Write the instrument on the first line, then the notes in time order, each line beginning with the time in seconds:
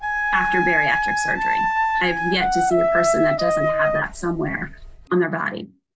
flute
0.00 G#5
1.35 A5
2.02 G#5
2.38 F#5
2.70 E5
3.37 D#5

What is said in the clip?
after bariatric surgery. I've yet to see a person that doesn't have that somewhere on their body.